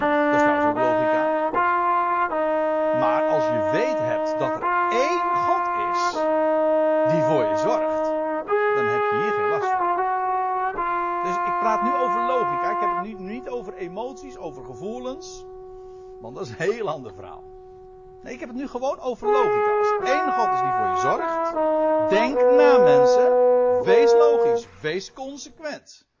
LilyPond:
\new Staff \with { instrumentName = "trombone" } { \time 4/4 \tempo 4 = 78 d'4 dis'4 f'4 dis'4~ | dis'2 f'2 | dis'2. gis'4~ | gis'8 fis'16 f'16 fis'4 f'2~ |
f'4 fis'2.~ | fis'1~ | fis'4 gis'4 fis'4. e'8 | dis'4 b2 ais4 | }